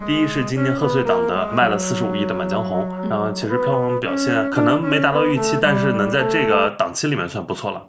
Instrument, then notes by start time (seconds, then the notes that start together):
bassoon
0.00 G#3
0.55 C#4
0.80 B3
1.04 A#3
1.34 G#3
1.59 F#3
3.47 B3
4.03 C#4
4.54 D4
4.81 C#4
5.11 B3
5.34 A3
5.62 G3
6.17 A3